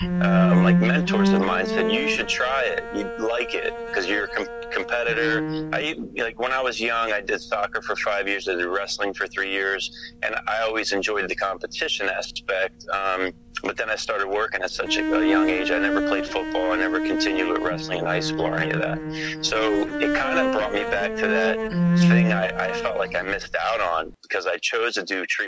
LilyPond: \new Staff \with { instrumentName = "cello" } { \time 4/4 \tempo 4 = 83 f4. g8 a4 ais4~ | ais2. dis4 | ais1~ | ais1~ |
ais1~ | ais8 dis'4 d'4 dis'4.~ | dis'8 dis2~ dis8 dis'8 d'8 | c'8 ais8 a4 f4 ais4 | }